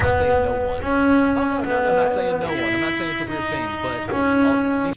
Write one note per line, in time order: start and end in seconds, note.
0.00 0.81 B3
0.81 1.64 C#4
1.64 2.46 B3
2.48 3.27 E4
3.27 4.09 D#4
4.11 4.93 C#4